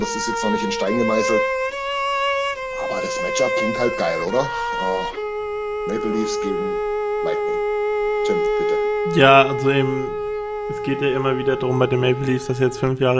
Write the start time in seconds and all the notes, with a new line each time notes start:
0.00 A#4
0.86 C5
1.71 C#5
2.55 C5
4.27 A#4
5.14 G#4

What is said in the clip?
Das ist jetzt noch nicht in Stein gemeißelt. Aber das Matchup klingt halt geil, oder? Äh, Maple Leafs gegen Lightning. Tim, bitte. Ja, also eben, es geht ja immer wieder darum bei den Maple Leafs, dass sie jetzt fünf Jahre